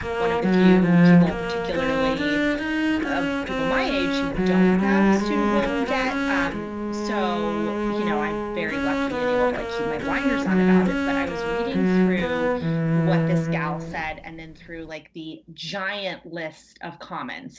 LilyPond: \new Staff \with { instrumentName = "cello" } { \time 4/4 \tempo 4 = 138 ais4 fis4 f4 ais4 | c'4 d'4 dis'4 cis'4 | c'4 cis'4 fis4 g4 | gis4 ais8 c'8 cis'4 gis4~ |
gis1 | cis'4 b4 ais4 cis'4 | fis4 cis'4 ais4 fis4 | b4 e2. | }